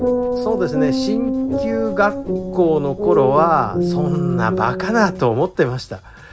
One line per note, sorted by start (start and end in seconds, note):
0.00 0.74 B3
0.74 1.49 C4
1.51 2.26 C#4
2.27 2.98 F#3
2.98 3.34 G#3
3.34 3.72 F#3
3.74 4.48 F3
4.48 5.23 F#3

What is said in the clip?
そうですね鍼灸学校の頃はそんなバカなと思ってました